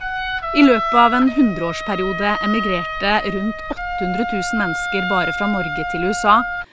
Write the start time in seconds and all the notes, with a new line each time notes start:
0.00 F#5
0.42 E5
1.25 D#5
3.76 F5